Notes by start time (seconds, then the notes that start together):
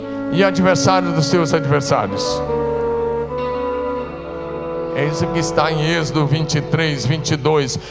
0.00 C#4
2.06 B3
2.45 A#3
3.27 B3
4.05 E3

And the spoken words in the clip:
e adversário dos teus adversários. É isso que está em Êxodo 23, 22.